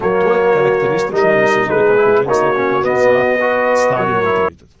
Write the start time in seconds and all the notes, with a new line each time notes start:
0.00 F#3 A#3 F#4 C#5
1.11 G3 D#4 A#4 D#5
1.68 G#3 G#4 B4
1.96 E4
2.26 A#3 D#4 F#4 C#5
2.55 C#4
2.82 B3 D#5
3.39 F#4 B4
3.95 F#3 A#4 C#5
4.24 E4